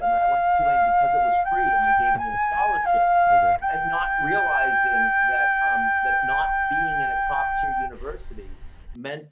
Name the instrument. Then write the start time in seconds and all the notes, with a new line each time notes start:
flute
0.00 F5
1.44 G5
2.17 G#5
2.85 F5
3.60 G5